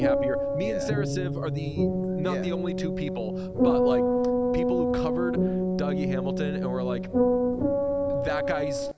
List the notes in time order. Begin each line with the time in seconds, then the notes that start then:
0.00 C#4
0.89 C#3
1.76 F#3
3.59 B3
5.35 F#3
7.13 B3
7.60 C#4